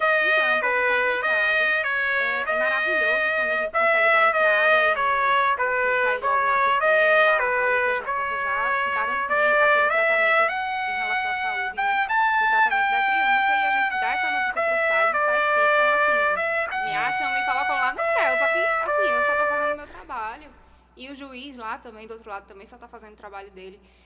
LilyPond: \new Staff \with { instrumentName = "trumpet" } { \time 4/4 \tempo 4 = 97 dis''4 b'4 dis''4 cis''4 | dis''2 e''4 dis''4 | cis''4 b'4 cis''4 dis''4 | b'4 cis''2 d''4 |
e''4 fis''2 g''8 a''8~ | a''8 g''2 fis''4 e''8~ | e''8 d''2 e''8 fis''4~ | fis''4 e''4. d''4. | }